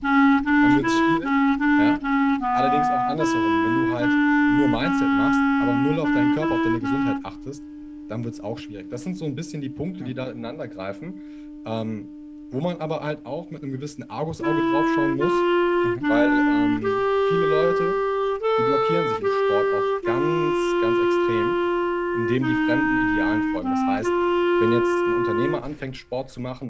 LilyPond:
\new Staff \with { instrumentName = "clarinet" } { \time 4/4 \tempo 4 = 75 cis'8 d'8 e'8 cis'8 d'8 cis'8 b4 | e'4 d'4 cis'4. d'8 | e'8 cis'8 d'2.~ | d'1~ |
d'2 e'4 f'4 | d'4 g'2 a'4 | g'4 f'2. | dis'4. c'8 f'2 | }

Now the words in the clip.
dann wird es schwierig. Ja? Allerdings auch andersherum, wenn du halt nur Mindset machst, aber null auf deinen Körper, auf deine Gesundheit achtest, dann wird es auch schwierig. Das sind so ein bisschen die Punkte, die da ineinander greifen, ähm, wo man aber halt auch mit einem gewissen Argusauge drauf schauen muss, mhm. weil ähm, viele Leute, die blockieren sich im Sport auch ganz, ganz extrem, indem die fremden Idealen folgen. Das heißt, wenn jetzt ein Unternehmer anfängt, Sport zu machen